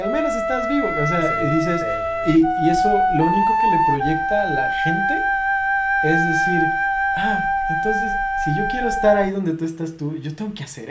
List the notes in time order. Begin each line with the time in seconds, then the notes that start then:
0.00 E5
2.40 F#5
3.19 A5
3.98 G5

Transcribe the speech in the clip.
al menos estás vivo, o sea, Sí, y dices, sí. y, y eso lo único que le proyecta a la gente es decir, ah, entonces, si yo quiero estar ahí donde tú estás tú, yo tengo que hacer